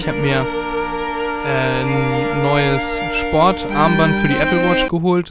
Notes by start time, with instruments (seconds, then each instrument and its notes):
0.00 cello A#3, viola D4, violin A#4
1.86 violin F5
3.68 cello G3, violin G5
4.29 cello C4, viola D#4, violin C5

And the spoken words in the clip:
Ich habe mir äh, ein neues Sportarmband für die Apple Watch geholt.